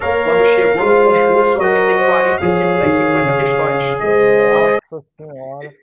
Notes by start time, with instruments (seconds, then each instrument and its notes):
0.00 tuba A#3, trombone A#4, horn C#5, trumpet F5
0.78 tuba G#3, trombone F4, horn C5
1.58 tuba F#3, trombone F#4, horn A#4, trumpet D#5
1.98 horn C5
2.37 tuba F3, trombone G#4, horn C#5, trumpet F5
2.82 tuba D#3
3.21 tuba C#3
3.99 tuba G#3, horn C5, trumpet D#5